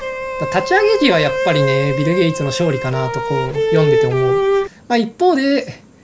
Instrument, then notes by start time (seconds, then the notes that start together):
violin
0.00 C5
2.91 A#4
3.53 A4
4.11 G4